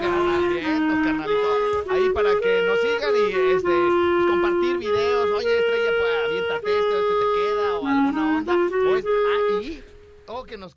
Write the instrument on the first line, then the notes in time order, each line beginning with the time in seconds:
clarinet
0.00 F4
0.60 D#4
1.24 G#4
1.85 F#4
2.14 G#4
2.40 A#4
3.02 G#4
3.31 F#4
3.61 F4
4.81 G#4
5.41 A#4
6.62 G#4
7.81 C#4
8.11 D#4
8.45 F4
8.69 F#4
9.02 G#4